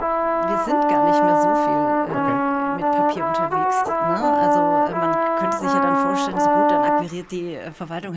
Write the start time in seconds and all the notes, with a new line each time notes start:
0.00 E4
0.67 D4
2.13 C#4
2.79 D4
3.15 E4
3.51 F#4
3.88 E4
4.20 D4
4.91 E4
5.61 C#4
6.35 D4